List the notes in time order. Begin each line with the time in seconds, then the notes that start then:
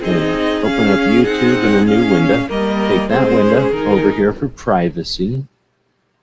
0.00 C4 D#4 G#4 D#5
0.61 C#4 F5
1.24 C4 D#4 F#5
1.85 C#4 F5
2.48 G3 A#3 A#4 D#5
3.08 G#3 C4 G#4 C5
3.42 C#4
3.70 D#3 D#4 A#4